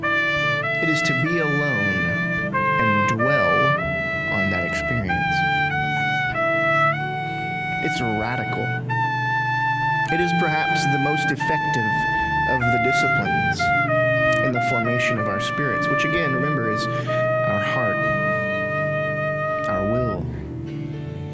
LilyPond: \new Staff \with { instrumentName = "trumpet" } { \time 4/4 \tempo 4 = 95 d''4 e''4 d''2 | c''4 d''4 e''2 | g''4 fis''4 e''4 fis''4~ | fis''2 a''2 |
g''2 a''2 | f''4 g''8 f''8 dis''4 f''8 dis''8 | d''2. dis''4~ | dis''1 | }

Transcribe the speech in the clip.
It is to be alone and dwell on that experience. It's radical. It is perhaps the most effective of the disciplines in the formation of our spirits, which again, remember, is our heart, our will.